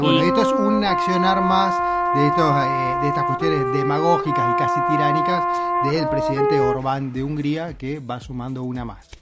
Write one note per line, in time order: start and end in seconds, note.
0.00 0.85 C4
0.87 3.40 F4
3.40 4.24 G4
4.25 5.94 F4
5.94 6.35 D#4
6.35 6.78 G#4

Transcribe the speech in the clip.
Bueno, Y- esto es un accionar más de estos eh, de estas cuestiones demagógicas y casi tiránicas del presidente Orbán de Hungría, que va sumando una más.